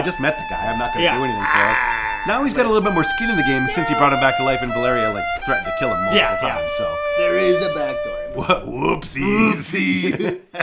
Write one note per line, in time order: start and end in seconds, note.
0.00 2.81 A5
2.81 3.73 G5
3.73 4.67 F5
4.69 5.14 E5
5.14 5.38 F5
5.41 5.64 G5
5.64 6.54 E5
6.54 8.42 D5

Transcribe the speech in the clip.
I just met the guy. I'm not going to Yeah. do anything for him. Ah, now he's got a little bit more skin in the game since he brought him back to life, and Valeria like threatened to kill him multiple Yeah, yeah. times. So There is a back door. whoopsie.